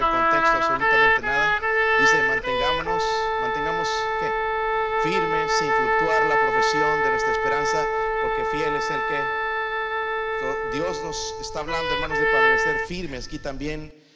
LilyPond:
\new Staff \with { instrumentName = "oboe" } { \time 4/4 \tempo 4 = 149 e'2 a'4 gis'4 | a'2 b'4 a'4~ | a'1~ | a'1~ |
a'1~ | a'1~ | a'1~ | a'4 b'4 a'2 | }